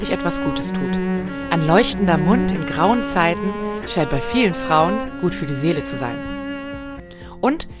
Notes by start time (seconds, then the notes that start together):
0.01 C#4
0.63 F#3
1.28 C#4
1.91 F#3
2.57 C#4
3.17 G#3
3.86 A#3
4.49 C4
5.07 C#4